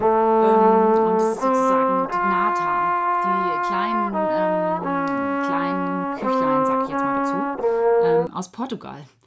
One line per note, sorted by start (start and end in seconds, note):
0.00 1.36 A3
1.39 2.09 C4
2.09 4.12 F4
4.12 4.81 D#4
4.83 6.21 C#4
6.23 6.88 C4
6.88 7.57 C#4
7.59 8.27 A#3